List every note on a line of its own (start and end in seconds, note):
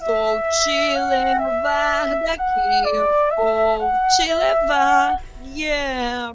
0.00 0.94 E5
0.94 1.38 F#5
1.38 2.33 E5
2.37 2.84 F#5
2.84 3.30 D5
3.30 3.77 E5
3.79 4.26 F#5
4.27 4.73 E5
4.73 5.21 F#5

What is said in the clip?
vou te levar daqui, vou te levar. Yeah.